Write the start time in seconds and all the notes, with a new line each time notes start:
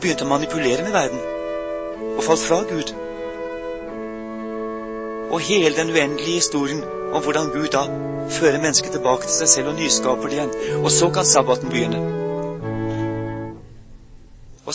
0.00 G#3 B3 B4 E5
0.99 E4 D5
1.93 A3 A4 C#5
2.91 G#3 B4
3.87 A3 A4 C#5
5.83 G#3
6.77 F#3 F#4 D5
7.75 C#3 E4 E5
8.72 F#3 F#4 D5
9.21 G#3 E4 B4
9.69 A3 C#5
10.16 A4
10.65 D3 F#4 B4
11.15 B3
11.62 E3 E4 G#4
12.11 D4
12.56 A2 C#4 E4 A4